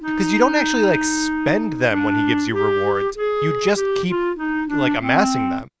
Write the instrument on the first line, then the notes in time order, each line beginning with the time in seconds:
clarinet
0.00 D#4
1.89 D4
2.51 G4
3.14 G#4
3.74 G4
4.08 F4
4.36 D#4
4.66 D4
4.99 C4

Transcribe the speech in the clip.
Because you don't actually like spend them when he gives you rewards. You just keep like amassing them.